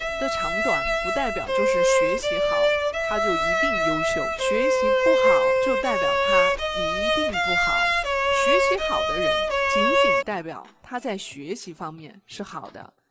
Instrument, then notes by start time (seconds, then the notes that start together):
violin
0.00 E5
1.46 C5
2.22 D5
2.92 E5
4.38 C5
5.83 C#5
6.58 D#5
7.32 F5
8.04 C#5
8.77 D#5
9.50 C#5